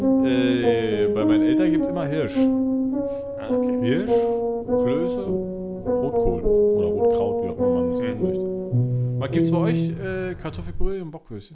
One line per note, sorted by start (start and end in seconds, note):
0.00 0.58 C4
0.62 0.91 A#3
0.91 1.19 G#3
1.19 1.78 D#4
1.78 2.34 C#4
2.34 2.92 C4
2.92 3.48 C#4
3.48 4.06 B3
4.07 4.65 A#3
4.67 5.26 B3
5.26 5.84 F#3
5.85 6.11 B3
6.11 6.40 A#3
6.42 6.98 G#3
6.98 7.56 A#3
7.58 8.16 B3
8.20 8.71 F#3
8.71 9.29 B2
9.32 9.90 E3